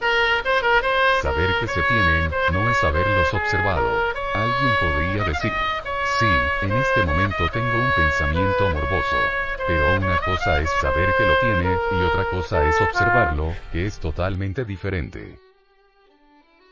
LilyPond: \new Staff \with { instrumentName = "oboe" } { \time 4/4 \tempo 4 = 144 ais'4 c''8 ais'8 c''4 ais'4 | cis''4. c''8 cis''4 c''4 | gis'4 ais'4 cis''2~ | cis''8 dis''16 f''16 dis''4 cis''2 |
c''4 cis''8 dis''8 cis''2 | b'4 cis''2 c''4 | cis''8 dis''8 f''8 cis''8 c''2 | ais'2 a'4 f'4 | }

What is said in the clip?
Saber que se tienen, no es haberlos observado. Alguien podría decir, Sí, en este momento tengo un pensamiento morboso. Pero una cosa es saber que lo tiene, y otra cosa es observarlo, que es totalmente diferente.